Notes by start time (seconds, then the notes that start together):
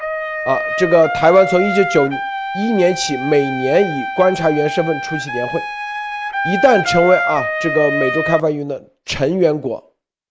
0.00 D#5
1.03 F5
2.10 G5
5.26 G#5
6.32 G5
6.84 F5
7.34 D#5